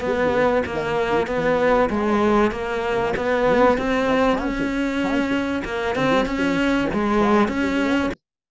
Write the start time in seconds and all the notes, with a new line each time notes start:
0.00 B3
0.66 A#3
1.26 B3
1.89 G#3
2.51 A#3
3.16 B3
3.77 C4
4.38 C#4
5.64 A#3
5.95 C4
6.25 C#4
6.93 G#3
7.48 C#4